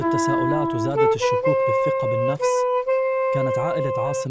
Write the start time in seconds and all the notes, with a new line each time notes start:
0.00 E4
0.94 A4
1.19 B4
1.42 C5
2.39 B4
2.85 C5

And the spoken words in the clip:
التساؤلات وزادت الشكوك بالثقة بالنفس كانت عائلة عاصم